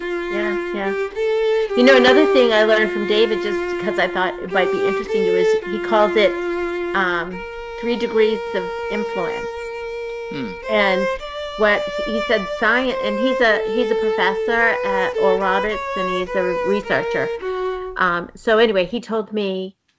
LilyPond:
\new Staff \with { instrumentName = "violin" } { \time 4/4 \tempo 4 = 107 f'4. g'8 a'4 g'4~ | g'8 f'2.~ f'8 | g'4 a'4 f'2~ | f'4 ais'2.~ |
ais'2. c''4 | d''2. c''4 | a'2 b'4 a'8 b'8 | cis''4 b'4 ais'4 fis'4 | }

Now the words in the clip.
Yeah. Yeah. You know, another thing I learned from David, just because I thought it might be interesting to you, is he calls it um, three degrees of influence. Hmm. And what he said, science, and he's a he's a professor at Oral Roberts, and he's a researcher. Um, so anyway, he told me